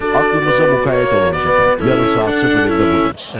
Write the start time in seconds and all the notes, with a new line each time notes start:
0.00 D4 F#4 A4 D5
0.43 B3 B4
0.88 A#3 C#5
1.32 B3 B4 D5
1.78 C#4 E4 A4 E5
2.25 D4 F#5
2.67 C#4 E4 E5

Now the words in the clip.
Aklımıza mukayyet olunuz efendim. Yarın saat 07'de buradayız.